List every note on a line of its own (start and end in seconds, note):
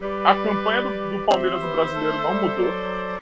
0.00 1.27 G3
0.00 1.92 G4
0.00 1.29 B4
0.00 1.28 D5
1.28 1.60 C4
1.28 3.19 C5
1.28 2.56 E5
1.60 1.92 B3
1.92 2.26 A3
1.92 3.19 A4
2.28 2.56 G3
2.56 3.19 F#3
2.56 3.19 D5